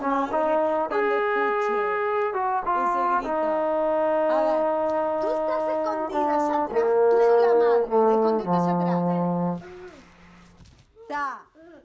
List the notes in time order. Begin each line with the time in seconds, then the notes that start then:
0.00 C#4
0.31 D#4
0.90 G#4
2.33 F#4
2.65 F4
3.23 D#4
6.11 D4
6.71 A#3
7.87 A3
8.44 F3